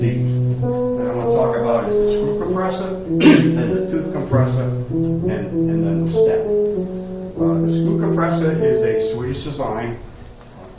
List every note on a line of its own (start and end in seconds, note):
0.00 0.61 B2
0.62 1.23 B3
1.23 1.84 A#3
1.84 2.45 G#3
2.47 3.06 F#3
3.06 3.67 E3
3.68 4.29 F#3
4.31 4.90 B2
4.90 5.20 E3
5.22 5.52 F#3
5.52 6.13 E3
6.13 6.44 A3
6.44 6.74 G#3
6.74 7.35 F#3
7.37 8.58 E3
8.58 9.19 A3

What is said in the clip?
the that I want to talk about is the screw compressor, then the tooth compressor, and, and then the step. Uh, the screw compressor is a Swedish design. A